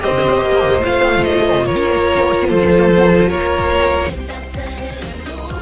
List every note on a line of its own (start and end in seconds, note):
0.00 0.40 C4
0.00 0.82 G4
0.00 1.66 C5
0.00 0.83 D#5
0.40 0.82 A#3
0.83 1.62 A3
0.83 4.10 F4
0.83 1.24 F5
1.24 1.65 D#5
1.62 2.44 A#3
1.62 2.48 A#4
1.62 2.47 C#5
2.48 3.31 F3
2.48 3.29 A4
2.48 3.28 C5
3.28 4.10 A#3
3.28 4.10 A#4
3.28 4.10 C#5